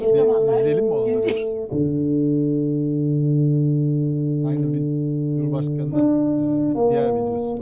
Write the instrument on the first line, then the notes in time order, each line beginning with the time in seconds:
tuba
0.00 A3
1.71 D3
5.92 D4
6.75 A#3